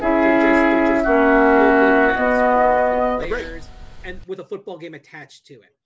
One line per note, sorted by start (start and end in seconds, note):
0.00 1.06 C#4
0.00 1.05 E4
0.00 1.03 G#4
0.00 2.14 E5
1.03 2.13 A#3
1.03 2.12 C#4
1.03 3.17 F#4
2.14 3.22 B3
2.14 3.23 B3
2.14 3.21 D#5